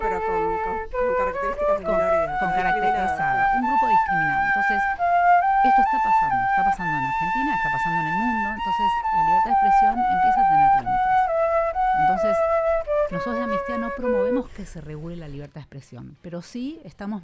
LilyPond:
\new Staff \with { instrumentName = "flute" } { \time 4/4 \tempo 4 = 133 a'2 b'4 cis''8 d''8 | e''4 fis''2 g''4 | a''4 g''2 f''4 | g''4 a''4 g''4 a''4~ |
a''2. ais''4 | a''4 g''4 fis''4 g''4 | fis''4 e''4 fis''4 e''4~ | e''8 d''8 cis''2 b'4 | }